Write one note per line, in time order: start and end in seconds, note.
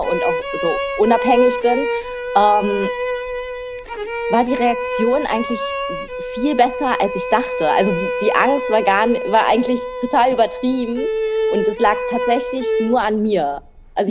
0.03 0.41 B4
0.41 1.01 C#5
1.01 1.61 B4
1.61 2.01 A#4
2.02 3.84 B4
3.87 3.96 A#4
3.96 4.05 G#4
4.05 4.46 A#4
4.46 5.27 B4
5.27 6.08 C#5
6.08 10.94 B4
10.95 11.76 A4
11.76 12.57 B4
12.59 13.00 A4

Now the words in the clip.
und auch so unabhängig bin, ähm, war die Reaktion eigentlich viel besser, als ich dachte. Also die, die Angst war, gar, war eigentlich total übertrieben und es lag tatsächlich nur an mir. Also